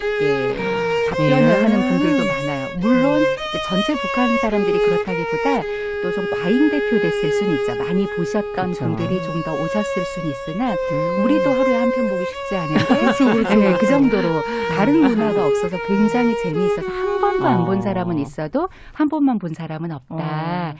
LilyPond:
\new Staff \with { instrumentName = "violin" } { \time 4/4 \tempo 4 = 107 gis'4 ais'4 c''4 cis''4~ | cis''4 c''4 dis''4 cis''4 | gis'4 ais'4 gis'2~ | gis'1 |
cis''2. c''4~ | c''2 cis''2 | c''4 ais'2 gis'4 | ais'4. gis'8 fis'2 | }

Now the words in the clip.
이렇게 답변을 예. 하는 분들도 많아요. 물론 이게 전체 북한 사람들이 그렇다기보다 또 좀 과잉 대표됐을 수는 있죠. 많이 보셨던 그쵸. 분들이 좀 더 오셨을 수는 있으나 음. 우리도 하루에 한 편 보기 쉽지 않은데 네. 그 정도로 다른 문화가 없어서 굉장히 재미있어서 한 번도 안 어. 본 사람은 있어도 한 번만 본 사람은 없다.